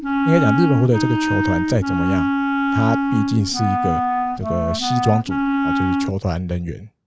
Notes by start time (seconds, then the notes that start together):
0.00 C#4
0.90 D#4
1.78 C#4
3.51 B3
4.40 A3
4.78 B3
5.26 C#4